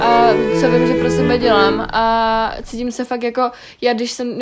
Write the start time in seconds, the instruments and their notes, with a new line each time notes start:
0.00 cello D3, viola F#4, violin A4 C#5
0.26 violin B4
0.49 cello E3, viola E4
0.94 cello E2, violin G#4
1.18 viola D4
1.38 cello A2, viola C#4, violin E4 A4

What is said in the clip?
a co vím, že pro sebe dělám a cítím se fakt jako, já když jsem,